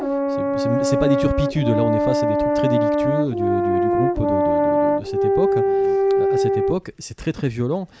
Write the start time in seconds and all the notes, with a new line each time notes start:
0.00 C#4
1.55 D4
3.30 F4
4.15 D4
5.03 G4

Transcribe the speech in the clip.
C'est, pas des turpitudes, là on est face à des trucs très délictueux du, du- du groupe de, de- de- cette époque. Euh, À cette époque, c'est très très violent.